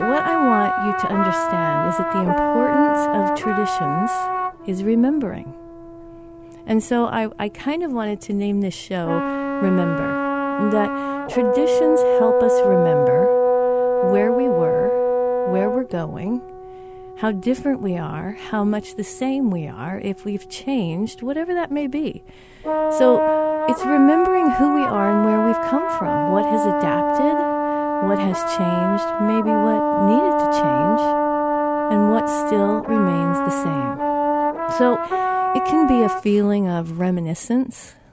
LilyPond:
\new Staff \with { instrumentName = "trombone" } { \time 4/4 \tempo 4 = 53 fis'4 e'4 d'4 fis'4 | e'1 | cis'2 b2~ | b2 fis'2~ |
fis'1 | dis'4 fis'4 e'4 d'4~ | d'4 e'4 d'2~ | d'4 cis'4 d'8 e'8 fis'4 | }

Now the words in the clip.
what I want you to understand is that the importance of traditions is remembering. And so I, I kind of wanted to name this show Remember. That traditions help us remember where we were, where we're going, how different we are, how much the same we are, if we've changed, whatever that may be. So it's remembering who we are and where we've come from, what has adapted, what has changed, maybe what needed to change, and what still remains the same. So it can be a feeling of reminiscence,